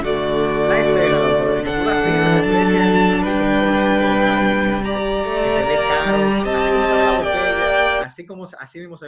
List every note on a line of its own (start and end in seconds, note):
0.00 2.00 D3
0.00 1.63 A3
0.00 1.63 F#4
0.00 1.64 D5
1.63 4.83 D4
1.63 3.21 A4
1.63 2.42 F#5
2.04 2.44 E3
2.42 3.24 F#3
2.42 3.22 A5
3.21 5.24 G3
3.21 4.81 B4
3.21 4.83 G5
4.83 8.04 G4
4.83 6.44 D5
4.83 6.43 A#5
5.24 5.63 A3
5.63 6.03 A#3
6.04 6.44 G3
6.44 7.23 C4
6.44 7.24 D#5
6.44 7.22 A5
7.22 8.03 A#3
7.22 8.04 D5
7.22 8.02 G5